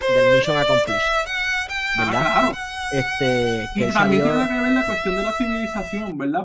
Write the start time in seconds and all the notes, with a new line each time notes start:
0.01 C5
0.43 D5
0.87 E5
1.26 F#5
1.68 G5
2.12 E5
2.53 F#5
3.80 E5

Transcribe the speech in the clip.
del Mission Accomplished. Ah, ¿Verdad? claro. Este, que Y también salió. tiene que ver la sí. cuestión de la civilización, ¿verdad?